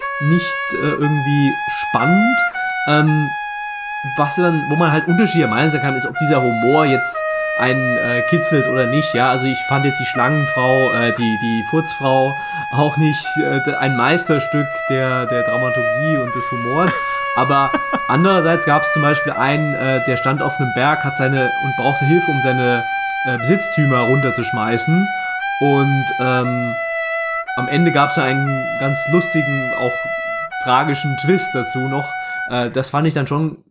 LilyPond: \new Staff \with { instrumentName = "trumpet" } { \time 4/4 \tempo 4 = 59 cis''4 gis''4 f''8 fis''8 gis''4~ | gis''4 fis''4 f''4 dis''4~ | dis''4 fis''4 dis''4 gis''4~ | gis''4 fis''4 e''4 dis''4 |
cis''2 d''4 e''4 | fis''4 g''2 e''4 | fis''4 g''4 e''4 fis''4 | e''2 fis''2 | }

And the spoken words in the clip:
nicht äh, irgendwie spannend. Ähm, was man, wo man halt Unterschiede meinen kann, ist, ob dieser Humor jetzt einen äh, kitzelt oder nicht. Ja, also ich fand jetzt die Schlangenfrau, äh, die die Furzfrau auch nicht äh, ein Meisterstück der der Dramaturgie und des Humors. Aber andererseits gab es zum Beispiel einen, äh, der stand auf einem Berg, hat seine und brauchte Hilfe, um seine äh, Besitztümer runterzuschmeißen und ähm, am Ende gab es einen ganz lustigen, auch tragischen Twist dazu noch. Äh, das fand ich dann schon